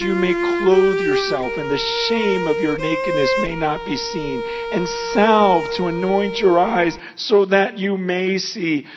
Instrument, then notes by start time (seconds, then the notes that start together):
violin
0.00 F4
0.69 G4
1.41 A#4
2.78 C5
3.48 A#4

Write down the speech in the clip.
you may clothe yourself, and the shame of your nakedness may not be seen, and salve to anoint your eyes, so that you may see.